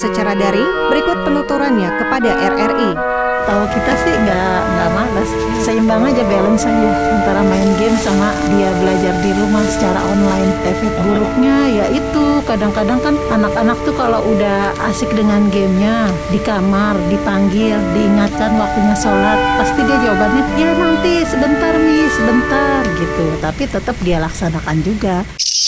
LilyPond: <<
  \new Staff \with { instrumentName = "flute" } { \time 4/4 \tempo 4 = 82 cis''4 dis''4 b'4 cis''4 | dis''4 e''4 cis''2 | d''4 f''4 e''4 fis''4~ | fis''4 e''2.~ |
e''4 d''2.~ | d''1 | e''4 fis''4 g''4 fis''4 | e''2 d''2 | }
  \new Staff \with { instrumentName = "oboe" } { \time 4/4 ais'2~ ais'8 gis'8 fis'8 e'8 | fis'4 gis'4 e'4 a'4~ | a'1~ | a'1~ |
a'1~ | a'1~ | a'2 b'4 fis'4 | b'4 a'2. | }
  \new Staff \with { instrumentName = "clarinet" } { \time 4/4 fis'2 dis'4 cis'4 | b2 a4 e'4 | a4 d'4. cis'8 d'4~ | d'2. cis'4~ |
cis'4 fis'2.~ | fis'1 | e'4 d'2.~ | d'4 cis'4 fis'2 | }
  \new Staff \with { instrumentName = "bassoon" } { \time 4/4 fis8 f8 dis8 fis8 gis4 ais4 | b4 e4 a2 | f8 e8 d4 a4 d4~ | d4 a2 a,4~ |
a,4 d2.~ | d2. d'4 | cis'4 d'4 b4 a4 | g4 a4 d2 | }
>>